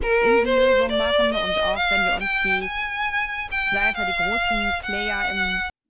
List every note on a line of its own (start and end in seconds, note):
0.02 0.44 A#4
0.44 0.88 C5
0.89 1.32 D5
1.32 1.75 D#5
1.75 2.19 F5
2.19 2.61 G5
2.61 3.48 G#5
3.51 3.94 G5
3.94 4.82 F5
4.82 5.70 F#5